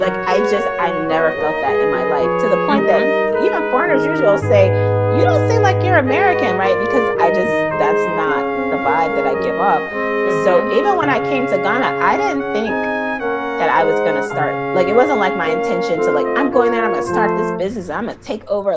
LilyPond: <<
  \new Staff \with { instrumentName = "trumpet" } { \time 4/4 \tempo 4 = 109 cis''2 dis''2 | cis''4 dis''4 b'4 ais'4 | gis'2. dis''4 | d''4 dis''4 c''4 f''4~ |
f''4 dis''2. | f''2~ f''8 fis''8 gis''4 | fis''2 f''2~ | f''4. dis''8 cis''4 c''4 | }
  \new Staff \with { instrumentName = "horn" } { \time 4/4 ais'8 b'8 cis''2 b'4~ | b'4 ais'4. gis'4 g'8 | dis'2. b'4 | ais'2 gis'2 |
ais'2 gis'2~ | gis'1 | ais'4 c''4 gis'2 | ais'4 f'2. | }
  \new Staff \with { instrumentName = "trombone" } { \time 4/4 fis'2~ fis'8 dis'8 gis'4~ | gis'4 dis'2~ dis'8. cis'16 | b2. gis'8 fis'8 | f'4 dis'2 cis'4~ |
cis'2 c'2 | cis'2. dis'4 | cis'4 dis'4 cis'2~ | cis'4 c'4 ais4 a4 | }
  \new Staff \with { instrumentName = "tuba" } { \time 4/4 fis8 gis8 ais8 fis8 b8 ais8 gis8 fis8 | f4 g4 gis4 dis4 | gis,2. gis4 | ais8 gis8 g8 dis8 gis4 cis'8 c'8 |
ais8 gis8 fis4 gis2 | cis2 cis'4 c'4 | ais4 gis4 cis4 cis'4 | ais4 a4 ais4 f4 | }
>>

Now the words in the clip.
Like I just I never felt that in my life to the point mm-hmm. that even foreigners usually will say, you don't seem like you're American, right? Because I just that's not the vibe that I give off. Mm-hmm. So even when I came to Ghana, I didn't think that I was gonna start. Like it wasn't like my intention to like I'm going there. I'm gonna start this business. I'm gonna take over.